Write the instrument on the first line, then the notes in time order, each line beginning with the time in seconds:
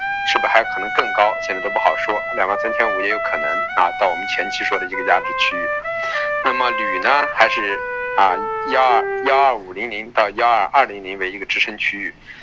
trumpet
0.00 G5
0.63 F#5
1.22 E5
2.46 D5
3.09 E5
3.68 F#5
4.92 B4
5.22 C5
5.50 D5
5.83 E5
6.13 D5
6.43 C5
7.03 D5
7.37 C5
7.68 B4
8.28 A4
8.88 G4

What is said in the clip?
是不是还可能更高？现在都不好说，两万三千五也有可能啊，到我们前期说的一个压制区域。那么铝呢，还是啊幺二幺二五零零到幺二二零零为一个支撑区域，